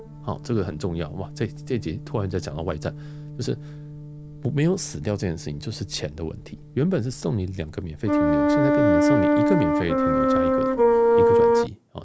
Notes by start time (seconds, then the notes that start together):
0.00 D3
8.05 D4
9.88 C4
10.76 A#3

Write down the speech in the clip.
好，这个很重要哇。这这节突然在讲到外债，就是。不，没有死掉这件事情，就是钱的问题。原本是送你两个免费停留，现在变成送你一个免费停留加一个一个转机哦。